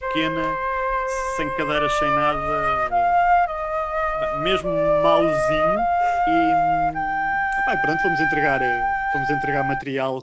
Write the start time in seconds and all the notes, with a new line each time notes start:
0.01 C5
1.73 D5
2.31 D#5
2.90 F5
3.46 D#5
4.63 D5
5.20 D#5
5.76 F5
6.94 G5